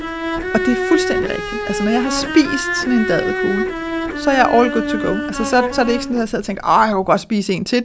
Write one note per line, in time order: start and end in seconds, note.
0.00 0.41 E4
0.41 1.23 F#4
1.25 2.04 G#4
2.04 2.25 C#4
2.25 2.45 D#4
2.45 2.85 F4
2.86 3.67 F#4
3.69 4.10 E4
4.11 5.33 D4
5.33 5.52 C#4
5.52 5.70 B3
5.70 6.11 C#4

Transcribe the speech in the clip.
Og det er fuldstændig rigtigt. Altså, når jeg har spist sådan en dadelkugle, så er jeg all good to go. Altså, så, så er det ikke sådan, at jeg sidder og tænker, åh, jeg kunne godt spise en til.